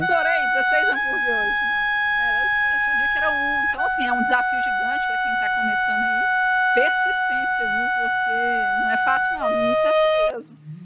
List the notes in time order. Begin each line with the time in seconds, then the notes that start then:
0.00 F#5
0.93 G#5
3.77 F#5
9.39 D#5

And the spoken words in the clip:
Estourei 16 hambúrguer hoje, não. Era isso mesmo, tinha um dia que era um. Então, assim, é um desafio gigante para quem está começando aí. Persistência, viu? Porque não é fácil, não. No início é assim mesmo.